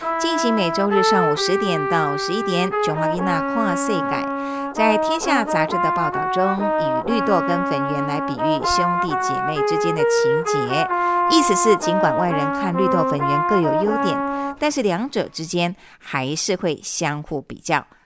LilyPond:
\new Staff \with { instrumentName = "trombone" } { \time 4/4 \tempo 4 = 132 e'2 a'4 g'4~ | g'2 gis'8 dis'8 cis'4~ | cis'2~ cis'8 dis'4 cis'8 | dis'8 f'4 fis'4 dis'4 cis'8~ |
cis'2~ cis'8 dis'8 f'4 | fis'4 gis'4 ais'4 gis'8 fis'8 | f'2 dis'4 cis'4 | c'4 f'4 dis'8 cis'4. | }